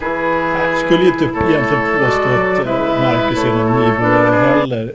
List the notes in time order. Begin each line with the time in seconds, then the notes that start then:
0.00 E3 E4 G#4 B4
1.33 A3 A4 C#5
1.98 G#3 F#4 D5
2.34 F#3
2.64 G#3 E4 B4 E5
3.34 A3 C#5
3.66 A4
3.99 B3 D4 D5
4.31 G#4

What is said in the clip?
Jag skulle ju inte egentligen påstå att eh, Marcus är någon nybörjare heller.